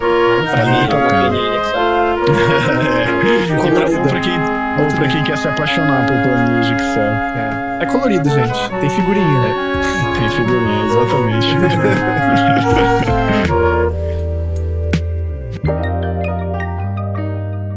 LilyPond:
<<
  \new Staff \with { instrumentName = "flute" } { \time 4/4 \tempo 4 = 138 cis''4 fis''4 f''4 dis''4 | f''4 cis''4 c''4 ais'4~ | ais'8 gis'2.~ gis'8 | dis''4 f''2.~ |
f''2. fis''4 | a''2 gis''2 | ais''2 gis''4. fis''8 | f''4 fis''4 f''8 dis''8 cis''4 | }
  \new Staff \with { instrumentName = "oboe" } { \time 4/4 ais'4. c''8 cis''4 c''4~ | c''4 ais'4. gis'4. | g'4 gis'2.~ | gis'1~ |
gis'2. a'8 b'8 | cis''1~ | cis''2. gis'4~ | gis'4 ais'4 c''4 ais'4 | }
  \new Staff \with { instrumentName = "clarinet" } { \time 4/4 f'4 dis'4 gis'2 | f'2 dis'4 f'4 | dis'8. cis'16 c'2.~ | c'4 cis'2.~ |
cis'1 | fis'2. f'4 | fis'2 f'4 dis'4 | cis'2 c'4 f'4 | }
  \new Staff \with { instrumentName = "bassoon" } { \time 4/4 ais4 dis'4 cis'4 gis4 | a4 ais4 c'4 cis'8 ais8 | dis'8 dis8 gis2.~ | gis4 cis2.~ |
cis2 cis'4 a8 gis8 | fis2 cis'4 cis4 | fis8 gis8 ais8 b8 cis'4 c'4 | cis'4 ais4 a4 ais4 | }
>>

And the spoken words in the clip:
Maravilha. Pra Vale quem muito a ama pena. planilha de Excel. é. Pra- Colorida. ou pra, quem, ou pra quem quer se apaixonar por planilha de Excel. É. é colorido, gente. Tem figurinha. É. Tem figurinha, exatamente.